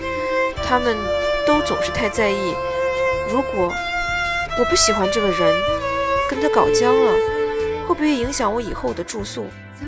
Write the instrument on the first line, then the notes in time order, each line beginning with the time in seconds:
violin
0.00 C5
0.56 D5
2.15 C5
3.69 F5
4.49 E5
5.01 D5
5.80 C#5
6.35 A4